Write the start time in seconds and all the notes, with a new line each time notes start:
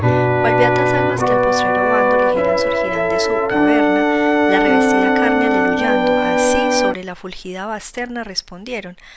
0.00 B2 D4 F#4 B4
1.18 B3 F#4 B4 D5
2.35 C#4 E4 E5
2.92 A4
3.49 D4 F#5
4.65 C4
5.78 B3 B4 G5